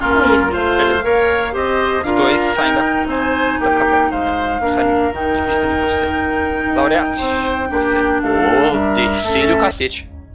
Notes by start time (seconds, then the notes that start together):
0.00 A#3 C#4 F4 A#4
0.48 F4 C5 F5
0.54 A3
1.01 A#3 A#4 C#5
1.51 C4 G4 C5 D#5
2.03 D4 F4 A#4 F5
2.55 D#4 G5
3.07 C4 C5 G#5
3.59 A#3 G4 G5
4.10 G#3 C5 F5
4.59 A#3 D4 A#4
5.12 D#3 D#4 G5
6.65 D#4
7.17 C4 C5
7.68 A#3 D4 G4
8.22 A3 A4 F5
8.71 G3 A#4 E5
9.22 A3 C#4 A4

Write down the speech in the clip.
com o Irme. Beleza. Os dois saem da, da, da caverna. né? Saem de vista de vocês, né? Laureate, você. Ô, descer-lhe o cacete.